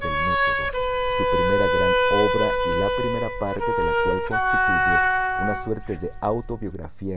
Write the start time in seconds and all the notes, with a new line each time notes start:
0.00 C#5
0.73 B4
3.59 A#4
4.30 F#4